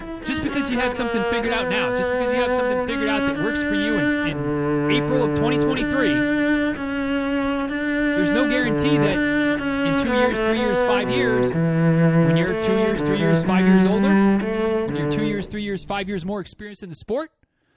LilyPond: \new Staff \with { instrumentName = "cello" } { \time 4/4 \tempo 4 = 125 e'8 dis'8 cis'8 b8 ais4 b4~ | b2 cis'4 d'4~ | d'4 d2. | d'2 cis'2 |
d'2 d4 d'4 | cis'4 b8 a8 b4 b,4 | e2 a4 d8 e8 | fis4 g4 a4 d4 | }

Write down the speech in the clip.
just because you have something figured out now, just because you have something figured out that works for you in, in April of 2023, there's no guarantee that in two years, three years, five years, when you're two years, three years, five years older, when you're two years, three years, five years more experienced in the sport,